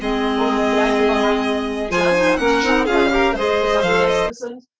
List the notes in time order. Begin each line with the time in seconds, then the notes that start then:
0.00 G#3 C4 G#4 D#5
1.89 F3 F4 C5 G#5
2.15 D#4
2.36 A#3 C#4 A#4 F#5
2.63 C4 D#4
2.85 C#4 F4 G#4 F5
3.09 G4 A#4
3.34 G#3 G#4 C5 D#5
3.82 F3 A4 F5
4.06 D#5